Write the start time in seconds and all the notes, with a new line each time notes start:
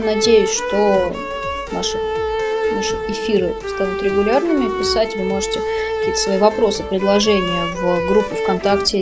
0.01 A4
0.55 B4
1.13 C#5
1.68 A4
3.61 G4
4.46 F#4
5.02 A4
6.97 B4
7.22 C#5
7.74 B4
8.32 A4
8.61 G4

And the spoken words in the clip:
надеюсь, что наши, наши эфиры станут регулярными. Писать вы можете какие-то свои вопросы, предложения в группу ВКонтакте